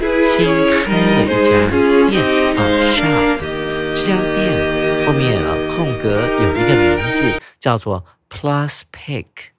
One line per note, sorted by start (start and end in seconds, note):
0.00 0.85 E4
0.00 0.42 E4
0.00 0.84 G#4
0.00 0.44 B4
0.42 0.85 C#4
0.42 0.86 C#5
0.84 1.26 G3
0.84 1.70 D#4
0.84 1.27 A#4
0.84 1.26 D#5
1.26 1.69 G#3
1.26 1.69 G#4
1.26 1.68 C5
1.69 2.12 C#4
1.69 2.11 C#4
1.69 2.11 F4
1.69 2.12 G#4
2.11 2.55 C4
2.11 2.95 D#4
2.11 2.55 G4
2.11 2.54 D#5
2.55 2.98 G#3
2.55 2.96 C5
2.55 3.41 F5
2.95 3.40 A#3
2.95 3.38 D4
2.95 3.38 A#4
3.38 6.13 D#3
3.38 6.13 A#3
3.38 6.14 G4
3.38 6.54 D#5
6.13 6.55 D#4
6.13 6.55 G4
6.13 7.39 A#4
6.54 7.00 D4
6.54 6.97 F4
6.54 6.96 F5
6.96 7.39 D#4
6.96 7.39 G5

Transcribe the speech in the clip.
新开了一家店啊，shop。这家店 后面啊空格有一个名字叫做 Plus Pick。